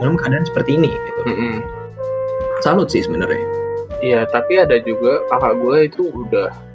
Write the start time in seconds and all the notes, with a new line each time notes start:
0.00 A#4
1.96 C5
2.89 A#4
3.89 D5
4.83 C5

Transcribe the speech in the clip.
dalam keadaan seperti ini gitu. Mm-mm. Salut sih sebenarnya. Iya, tapi ada juga kakak gue itu udah